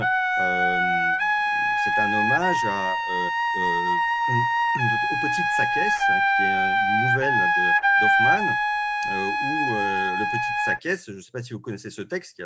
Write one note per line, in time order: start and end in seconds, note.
0.00 1.19 F#5
1.19 2.39 G#5
2.41 4.78 A#5
4.78 5.98 G#5
5.98 7.18 G5
7.19 7.79 G#5
7.82 8.37 G5
8.37 10.77 G#5